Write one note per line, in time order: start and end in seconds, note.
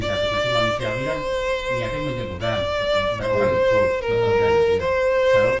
0.01 0.79 D5
0.79 2.39 C5
2.40 3.20 D5
3.21 4.01 C5
4.01 4.79 A#4
4.79 5.59 C5